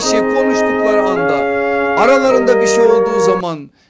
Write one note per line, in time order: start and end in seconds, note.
0.00 1.15 C4
0.00 1.13 D#4
0.00 2.27 G#4
0.00 1.15 D#5
1.15 2.28 C#4
1.15 2.28 F5
2.27 3.41 G3
2.27 3.41 A#3
2.27 3.40 A#4
2.27 2.84 D#5
2.88 3.41 C#5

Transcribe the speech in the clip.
şey konuştukları anda aralarında bir şey olduğu zaman